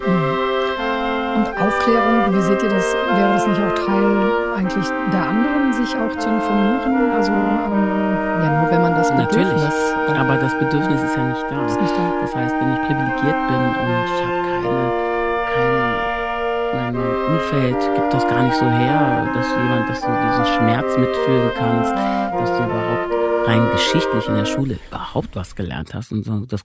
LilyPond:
<<
  \new Staff \with { instrumentName = "flute" } { \time 4/4 \tempo 4 = 78 e''4 f''4 g''8 f''8 dis''4 | f''8 dis''8 d''4 c''2 | f''2 dis''4 f''4 | g''2. gis''4 |
g''2 a''4 f''4~ | f''2 dis''4 f''4 | g''4 gis''4 g''8 f''8 dis''4 | f''4. dis''8 d''4 c''8 d''16 dis''16 | }
  \new Staff \with { instrumentName = "oboe" } { \time 4/4 c''2 d''4 c''4~ | c''4 ais'4 g'2 | c''4 ais'2.~ | ais'1~ |
ais'4 c''2 d''4~ | d''2 c''4 ais'4~ | ais'4 c''4 d''4 c''4~ | c''4 ais'8 a'8 ais'2 | }
  \new Staff \with { instrumentName = "clarinet" } { \time 4/4 g'4 c'4 g'2 | f'2 dis'2~ | dis'4 d'4 dis'4. d'8 | dis'2. f'4 |
dis'2 f'2 | ais'2 g'8 gis'8 g'8 f'8 | dis'2 d'4 g'4 | c'4 f'2 g'8 dis'8 | }
  \new Staff \with { instrumentName = "bassoon" } { \time 4/4 c'4 a4 b4 c'8 ais8 | a4 ais4 c'2 | a4 ais8 gis8 g4 ais4 | dis2 dis'4 d'4 |
dis'4 c'4 f4 ais4~ | ais2 c'4 d'4 | dis'8 d'8 c'4 b4 c'8 ais8 | a8 g8 f4 ais8 c'8 dis'8 c'8 | }
>>